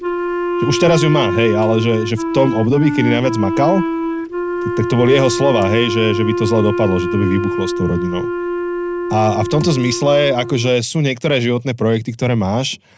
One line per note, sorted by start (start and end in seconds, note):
0.00 2.13 F4
2.13 2.67 E4
2.68 3.19 D4
3.19 4.27 E4
4.29 10.71 F4